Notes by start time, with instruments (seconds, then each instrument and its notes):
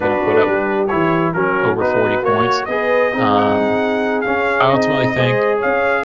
0.00 tuba B3, trombone D4, horn F#4, trumpet B4
0.24 tuba A3
0.43 tuba G3, horn G4
0.87 tuba E3, trombone E4, trumpet C#5
1.33 tuba F#3, trombone C#4, horn F#4, trumpet A#4
1.78 tuba B3, trombone D#4, trumpet B4
2.21 tuba A#3, trombone F#4, trumpet C#5
2.65 tuba B3, trombone G#4, horn B4, trumpet D#5
3.12 tuba C4, trombone D#4, horn G#4
3.37 trumpet F#5
4.21 trombone C#4, tuba C#4, trumpet F5
4.68 tuba C4, trombone D#4, trumpet D#5
5.15 tuba G#3, trombone G#4, horn C5
5.57 horn C#5, trumpet F5
5.64 tuba C#4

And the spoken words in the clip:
going to put up over 40 points. Um, I ultimately think